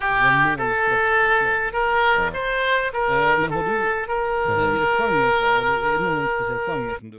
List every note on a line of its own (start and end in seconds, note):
0.00 0.57 G4
0.57 1.72 A4
1.72 2.31 A#4
2.33 2.92 C5
2.93 3.50 A#4
3.50 4.08 A4
4.08 6.99 A#4